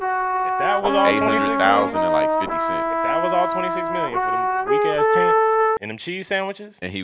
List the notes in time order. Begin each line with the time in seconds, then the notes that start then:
0.00 F#4
0.87 C#4
1.92 D#4
2.48 E4
4.13 F#4
4.66 G#4
4.97 A4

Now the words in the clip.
If that was all eight hundred thousand million, and like fifty cent, if that was all twenty six million for them weak ass tents and them cheese sandwiches, and he